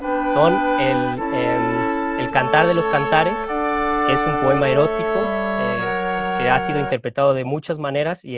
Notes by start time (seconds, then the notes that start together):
0.00 B3 D4 B4 G5
1.16 C#4 E4 A4 A5
2.29 A3 A4 C#5
3.47 D4 D5 F#5
4.62 A3 C#5 E5
5.20 G3
5.76 F#3 A#4 F#5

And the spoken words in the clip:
Son el, em, Cantar de los Cantares, que es un poema erótico eh, eh, que ha sido interpretado de muchas maneras y